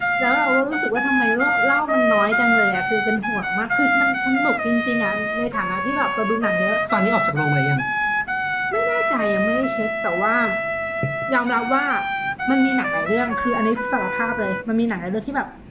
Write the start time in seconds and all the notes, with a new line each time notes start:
0.00 F5
0.71 F#5
0.94 G#5
1.38 F5
1.87 D#5
2.30 F5
2.73 F#5
3.22 G#5
3.42 F#5
3.69 F5
4.14 F#5
4.35 F5
4.58 D#5
5.52 C#5
6.41 D#5
6.88 E5
7.35 F#5
7.78 G#5
8.26 F#5
8.72 E5
9.18 D#5
9.62 E5
11.45 F#5
11.89 G5
12.38 F#5
12.83 D5
13.05 E5
13.29 C#5
13.75 B4